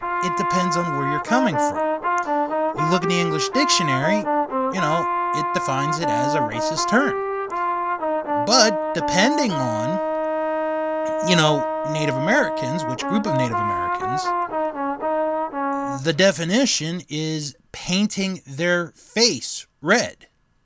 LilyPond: \new Staff \with { instrumentName = "trombone" } { \time 4/4 \tempo 4 = 120 f'2~ f'8 dis'8 d'8 dis'8 | f'8 d'8 dis'8 f'8 g'4 f'4 | dis'8 d'8 c'8 f'2~ f'8 | d'4 dis'8 f'8 g'4 f'4 |
dis'8 d'8 dis'4 d'4 dis'4~ | dis'1~ | dis'2 cis'8 dis'8 f'4 | fis'8 f'8 dis'8 cis'8 dis'4 cis'4 | }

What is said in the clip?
It depends on where you're coming from. You look in the English dictionary, you know, it defines it as a racist term. But depending on, you know, Native Americans, which group of Native Americans, the definition is painting their face red.